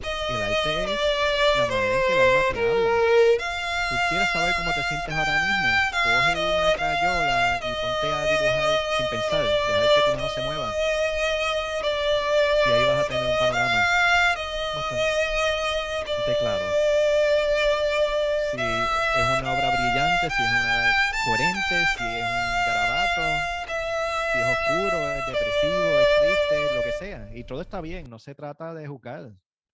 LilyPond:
\new Staff \with { instrumentName = "violin" } { \time 4/4 \tempo 4 = 71 dis''4 d''4 c''4 ais'4 | f''2 g''4 f''8 dis''8 | f''4 dis''2 d''4 | dis''2 d''4. dis''8 |
f''4 dis''2 d''4~ | d''2 e''4 f''4 | g''4 a''8 g''8 f''2 | e''2 d''2 | }